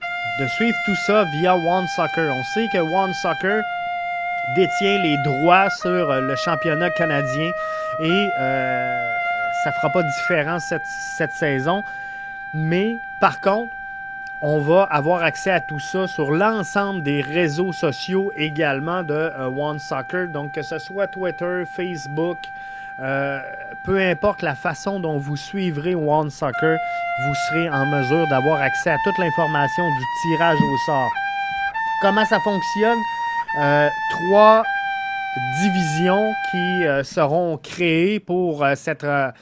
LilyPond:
\new Staff \with { instrumentName = "trumpet" } { \time 4/4 \tempo 4 = 52 f''4 g''2 f''4~ | f''4 dis''2 f''4~ | f''4 g''2.~ | g''1~ |
g''1~ | g''2. f''4 | g''4 a''4 ais''4 g''8 a''8 | ais''4 a''4 g''2 | }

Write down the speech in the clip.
de suivre tout ça via One Soccer. On sait que One Soccer détient les droits sur euh, le championnat canadien et euh, ça ne fera pas de différence cette, cette saison. Mais par contre, on va avoir accès à tout ça sur l'ensemble des réseaux sociaux également de euh, One Soccer. Donc, que ce soit Twitter, Facebook, euh, peu importe la façon dont vous suivrez One Soccer, vous serez en mesure d'avoir accès à toute l'information du tirage au sort. Comment ça fonctionne? Euh, trois divisions qui seront créées pour cette